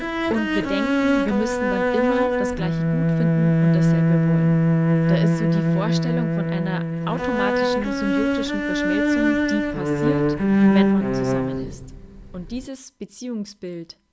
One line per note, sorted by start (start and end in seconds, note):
0.00 0.32 E4
0.34 0.64 D#4
0.64 1.28 C#4
1.29 2.56 B3
2.57 7.18 E3
7.18 7.82 B3
7.84 8.47 C#4
8.47 9.74 D4
9.74 10.38 D3
10.39 11.00 G3
11.00 11.64 C3